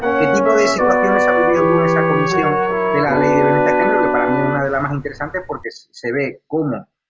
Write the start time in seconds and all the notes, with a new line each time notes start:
0.00 A#3 C#4 C#5 F#5
0.44 E5
0.76 B3 F#4 B4 D5
1.53 E3 G4 C#5
2.29 F#3 F#4 A#4
2.70 E4
3.07 B3 D4 F#4 B4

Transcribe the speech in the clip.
¿Qué tipo de situaciones has vivido tú en esa comisión de la ley de violencia de género? Que para mí es una de las más interesantes porque se ve cómo